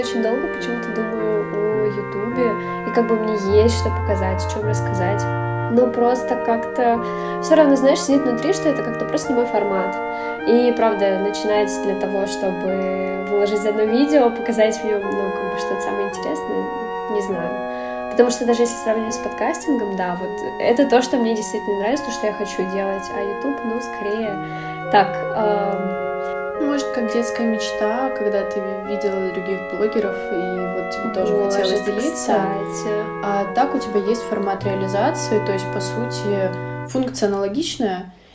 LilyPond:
<<
  \new Staff \with { instrumentName = "trumpet" } { \time 4/4 \tempo 4 = 52 d''4 c''2. | ais'4 dis''4 d''4 dis''4 | f''4 g''4 gis''4 f''4 | g''4 gis''4 ais''4 gis''4~ |
gis''4 ais''2 gis''4~ | gis''4 fis''4 f''4 dis''4~ | dis''4 e''4 fis''8 e''8 dis''4 | cis''2 b'2 | }
  \new Staff \with { instrumentName = "horn" } { \time 4/4 ais'2. a'4 | f'4 ais'4 gis'4 ais'4~ | ais'2 gis'2 | ais'4 b'4 ais'4 dis''4 |
cis''1~ | cis''4. c''8 cis''4 c''4~ | c''4 cis''2 b'4~ | b'4 ais'4 fis'2 | }
  \new Staff \with { instrumentName = "trombone" } { \time 4/4 g'2 f'4. dis'8 | d'4 dis'4 f'4 g'4 | d'4 dis'2 cis'4~ | cis'8 dis'8 f'4 fis'2 |
f'4 fis'2 f'4~ | f'4 fis'4 gis'2~ | gis'2 fis'2 | gis'4 fis'8 e'8 d'2 | }
  \new Staff \with { instrumentName = "tuba" } { \time 4/4 g8 f8 e8 c8 f4 f,4 | ais,4 g4 f4 dis4 | ais4 dis'4 c'4 cis'4 | ais4 gis4 fis4 b4 |
cis'8 b8 ais8 gis8 fis4 cis'4 | ais4 dis4 f8 fis8 gis4~ | gis4 cis'4 ais4 b4 | e4 fis4 b,2 | }
>>